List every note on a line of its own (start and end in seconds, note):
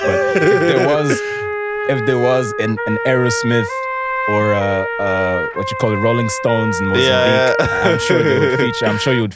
0.00 0.92 G4
0.93 2.76 G#4
2.76 3.68 A#4
3.68 4.60 C5
4.60 5.53 A#4
5.55 6.47 C5
6.47 9.23 A#4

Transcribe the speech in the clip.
But if there was, if there was an, an Aerosmith or uh, uh, what you call it, Rolling Stones in Mozambique, Yeah, yeah. I'm sure they would feature. I'm sure you would